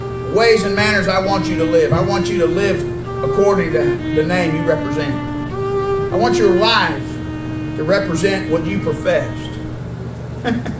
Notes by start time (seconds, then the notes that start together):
0.00 G4
1.24 D#4
1.81 F4
3.04 G4
3.68 F4
3.99 D#4
4.29 D4
5.50 G4
6.09 F4
6.73 D#4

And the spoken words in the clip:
ways and manners I want you to live. I want you to live according to the name you represent. I want your life to represent what you professed.